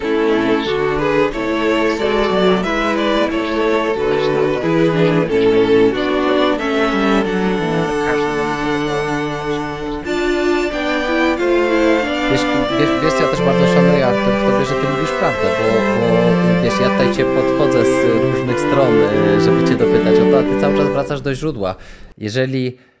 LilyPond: <<
  \new Staff \with { instrumentName = "violin" } { \time 4/4 \tempo 4 = 91 a'4. b'8 cis''4 d''4 | e''8 d''8 cis''4 b'2 | a'4 d''4 e''4 fis''4~ | fis''2.~ fis''16 a''8.~ |
a''16 g''4 f''2 e''8.~ | e''16 d''2 e''4.~ e''16~ | e''16 d''4.~ d''16 c''2 | b'8 a'8 g'4 a'4 b'4 | }
  \new Staff \with { instrumentName = "violin" } { \time 4/4 e'4 fis'8 gis'8 a'2 | b'4 a'2 gis'4 | a'4 fis'4 a'2~ | a'2.~ a'16 d''8.~ |
d''4~ d''16 c''4 d''4. c''16~ | c''4~ c''16 b'4 c''4.~ c''16~ | c''4~ c''16 b'8. g'2 | f'4 e'4 d'2 | }
  \new Staff \with { instrumentName = "viola" } { \time 4/4 cis'4 d'4 e'4 fis'4 | e'2 fis'4 e'8 d'8 | cis'4 d'4 cis'4 d'4~ | d'2.~ d'16 f'8.~ |
f'16 d'8 e'8 f'8 e'8 d'4 e'8 g'16~ | g'16 a'4 g'2 a'8.~ | a'4~ a'16 g'8 f'16 e'2 | d'4. c'8 a4 g4 | }
  \new Staff \with { instrumentName = "cello" } { \time 4/4 a4 d4 a4 gis8 fis8 | gis4 a4 d4 e4 | a,4 b4 a8 g8 fis8 e8 | d2.~ d16 d'8.~ |
d'16 b4 a4 b4 c'8.~ | c'16 f4 g4 c'8 b8 a8 g16~ | g16 f4 g8. c2 | d4 e4 fis4 g4 | }
>>